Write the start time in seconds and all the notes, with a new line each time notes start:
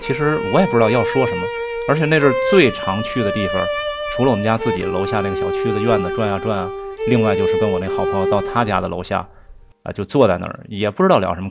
0.00 A#4
2.18 C5
2.61 D5
4.58 A4
4.80 G4
6.96 A4
7.85 G4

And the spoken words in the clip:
其实我也不知道要说什么。而且那阵儿最常去的地方，除了我们家自己楼下那个小区的院子转呀转啊，另外就是跟我那好朋友到他家的楼下，啊，就坐在那儿，也不知道聊什么。